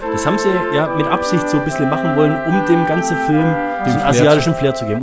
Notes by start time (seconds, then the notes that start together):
0.00 A3 E4 A4 C5
0.41 F4
0.82 B3 E4 G4 D5
1.24 D4
1.66 C4 E5
2.48 B3 D4 G5
2.88 A3 C4
3.32 B3 D4 F5
3.73 G3 B3
4.16 C4 E5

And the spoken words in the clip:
Das haben sie ja mit Absicht so ein bisschen machen wollen, um dem ganzen Film Den so einen Flair asiatischen Flair zu geben.